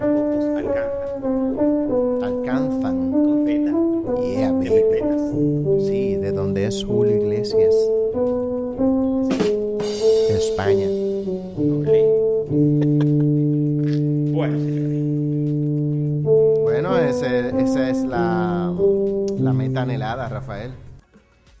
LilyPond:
\new Staff \with { instrumentName = "tuba" } { \time 4/4 \tempo 4 = 96 d'4 cis'4 c'8 d'8 b4 | c'4 d'4 e'8 b8 c'8 a8 | d'8 d8 g2 gis4 | a4 b4 c'4 gis4 |
a4 g4 fis8 d8 a4 | d1~ | d2 a4 b4 | c'4 f4 g4 c4 | }